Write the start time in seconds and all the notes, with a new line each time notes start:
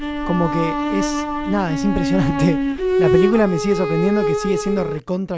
0.00 D4
1.66 C#4
2.78 F#4
3.32 G#4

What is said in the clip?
como que es, nada, es impresionante. La película me sigue sorprendiendo que sigue siendo recontra